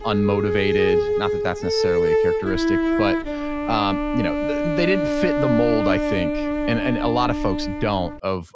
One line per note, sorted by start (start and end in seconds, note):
0.00 1.61 G#4
1.61 2.44 A4
2.44 3.24 E4
3.24 8.17 D4